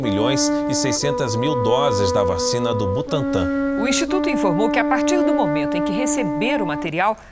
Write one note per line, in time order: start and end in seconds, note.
0.00 0.99 D4
0.99 3.03 B3
3.06 4.07 C#4
4.07 6.86 D4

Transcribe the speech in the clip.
milhões e 600 mil doses da vacina do Butantan. O Instituto informou que a partir do momento em que receber o material,